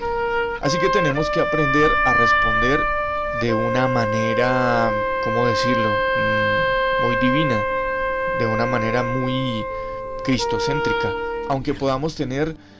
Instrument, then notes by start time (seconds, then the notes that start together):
oboe
0.00 A#4
0.62 C5
1.14 D5
3.47 C5
10.38 A#4